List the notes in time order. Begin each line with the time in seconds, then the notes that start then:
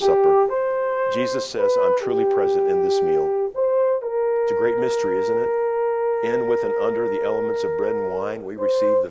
0.00 G4
0.49 C5
1.56 B4
2.01 G4
3.54 C5
4.02 A#4
8.57 C5